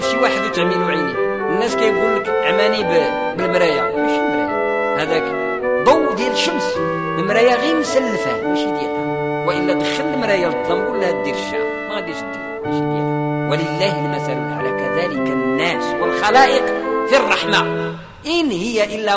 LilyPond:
<<
  \new Staff \with { instrumentName = "trumpet" } { \time 4/4 \tempo 4 = 107 e''4 d''2 e''4 | fis''4 g''4 e''4 fis''4 | e''4 fis''8 e''8 d''8 cis''8 b'4 | cis''4 d''4 e''4 fis''4~ |
fis''2.~ fis''8 e''8~ | e''2~ e''8 fis''4.~ | fis''2 d''4 e''4 | d''4 e''8 d''8 c''4 b'4 | }
  \new Staff \with { instrumentName = "horn" } { \time 4/4 c''2 b'8 a'8 g'4 | c''4 b'4 a'2 | b'4 fis'2 b'4~ | b'8 ais'8 b'4 a'2~ |
a'2~ a'8 b'4.~ | b'8 a'2.~ a'8~ | a'2 b'4 g'4 | f'4 e'4. fis'8 gis'4 | }
  \new Staff \with { instrumentName = "trombone" } { \time 4/4 g'4 a'4 g'8 fis'8 e'4 | a'4 d'4 e'4 d'4~ | d'4 cis'4 b8 cis'8 d'4 | g'4 fis'4 e'4 d'4~ |
d'1~ | d'4. cis'4 d'4.~ | d'2. c'4 | d'8 c'8 b4 c'8 d'8 e'4 | }
  \new Staff \with { instrumentName = "tuba" } { \time 4/4 c'4 f4 g4 c'8 b8 | a4 b4 cis'4 d'4 | gis4 ais4 b8 a8 g8 fis8 | e4 b4 cis'4 d'4 |
d4 d'4 cis'8 b8 a8 g8~ | g8 a2 d4.~ | d2 g4 c'4 | b8 a8 gis4 a4 e4 | }
>>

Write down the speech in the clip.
في شي واحد وتعملوا عينيه. الناس كيقول لك عماني بالمرايه ماشي المرايه هذاك ضوء ديال الشمس. المرايه غير مسلفة ماشي ديالها. وإلا دخل المرايه للظلام قول لها دير الشعر. ما غاديش ديرو ماشي ديالها. ولله المثل الأعلى كذلك الناس والخلائق في الرحمة. إن هي إلا